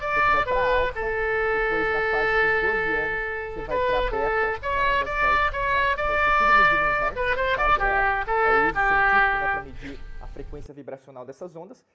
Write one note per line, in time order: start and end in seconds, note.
0.00 0.46 D5
0.46 0.91 B4
0.95 3.70 A4
3.70 4.11 B4
4.11 4.57 A4
4.62 5.05 C#5
5.05 5.51 D5
5.52 5.96 C#5
5.96 7.11 D5
7.15 7.36 B4
7.36 7.57 C5
7.57 7.78 D5
7.78 8.24 G4
8.26 8.72 A4
8.75 9.66 G4